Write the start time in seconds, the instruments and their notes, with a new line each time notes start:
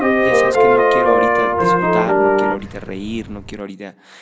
0.00 tuba C4, trombone G4, horn C5, trumpet D#5
0.30 tuba A#3
0.54 tuba A3, trombone F4, trumpet F5
0.78 trumpet D#5
1.04 tuba A#3, trumpet D5
1.34 horn A#4
1.58 tuba F3, trumpet C5
1.81 trombone D#4, horn A4
2.06 tuba G3, trombone D4, horn G4, trumpet A#4